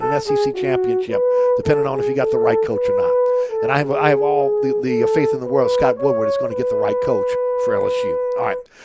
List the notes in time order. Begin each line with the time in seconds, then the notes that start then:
0.00 A4
0.26 G#4
0.54 F#4
1.09 B4
1.63 A4
1.91 G#4
2.19 A4
2.70 B4
3.49 A4
3.80 G#4
4.86 A4
5.43 B4
5.96 C#5
6.49 B4